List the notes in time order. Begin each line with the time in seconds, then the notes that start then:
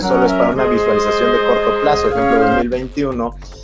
0.00 F#3 C#4 A#4 F#5
0.27 E5
0.53 G#3 G#4 C5 D#5
2.10 C#4 C#5 F5
2.39 C5